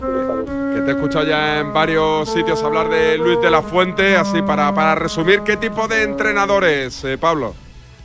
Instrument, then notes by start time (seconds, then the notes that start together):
bassoon
0.00 C4
0.44 C#4
1.36 G#3
2.24 A3
3.16 A#3
3.60 G#3
4.05 G3
4.98 G#3
5.88 C#3